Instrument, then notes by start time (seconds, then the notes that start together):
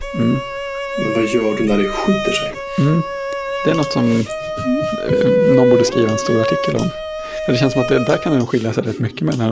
violin
0.01 C#5
1.67 D#5
2.54 C#5
4.25 D#5
5.07 B4
5.90 C#5
6.76 D#5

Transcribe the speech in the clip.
Mm. Men vad gör du när det skiter sig? Det är något som eh, någon borde skriva en stor artikel om. För det känns som att det, där kan det nog skilja sig rätt mycket mellan